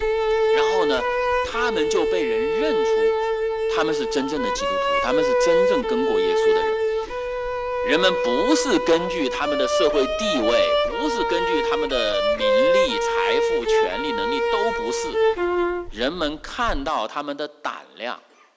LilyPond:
\new Staff \with { instrumentName = "violin" } { \time 4/4 \tempo 4 = 121 a'2 b'4 a'4~ | a'1~ | a'8. b'8 cis''4 b'4. a'16~ | a'2~ a'16 b'4.~ b'16~ |
b'2. d''4 | dis''4 d''4 ais'2 | dis''8 d''8 c''4 ais'4. a'8 | ais'2~ ais'8 a'8 f'4 | }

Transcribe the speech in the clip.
然后呢，他们就被人认出，他们是真正的基督徒，他们是真正跟过耶稣的人。人们不是根据他们的社会地位，不是根据他们的名利、财富、权力、能力，都不是。人们看到他们的胆量，